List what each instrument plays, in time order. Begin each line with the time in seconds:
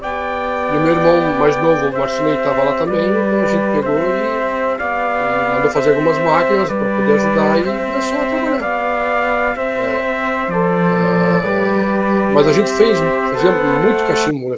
0.00 cello B3, trombone G4, flute D5, trumpet G5
1.91 cello C4, flute C5, trumpet E5
2.86 cello G3, flute B4, trumpet D5
3.81 cello C4, flute C5, trumpet E5
4.78 cello B3, flute D5, trumpet F5
5.72 cello C4, flute C5, trumpet E5
6.68 cello G3, flute B4, trumpet D5
7.64 cello C4, flute C5, trumpet E5
8.60 cello B3, flute D5, trumpet F5
9.56 cello C4, flute C5, trumpet E5
10.47 cello F3, trombone A4, trumpet D5
11.43 cello G3, trombone G4, flute B4
12.39 cello C4, flute C5, trumpet E5
13.34 cello B3, trombone A4, trumpet F#5
13.83 cello A3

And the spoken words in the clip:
E o meu irmão mais novo, o Marcinei, estava lá também, então a gente pegou e, e mandou fazer algumas máquinas para poder ajudar e começou a trabalhar. Né? Uh, mas a gente fez, fazia muito cachimbo, né?